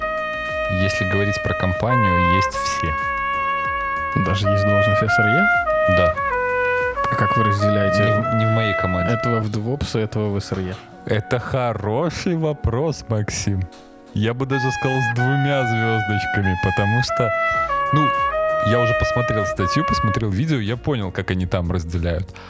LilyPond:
\new Staff \with { instrumentName = "trumpet" } { \time 4/4 \tempo 4 = 95 dis''2. c''4 | cis''2. dis''4 | f''4 dis''8. cis''16 b'4 cis''4 | dis''4 e''2 fis''4~ |
fis''1~ | fis''2. gis''4 | fis''2 gis''4 e''4 | cis''4 dis''2 cis''4 | }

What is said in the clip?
Если говорить про компанию, есть все. Даже есть должность SRE. Да. А как вы разделяете Не в, не в моей команде. этого в DevOps и этого в SRE? Это хороший вопрос, Максим. Я бы даже сказал с двумя звездочками, потому что, ну, я уже посмотрел статью, посмотрел видео, я понял, как они там разделяют.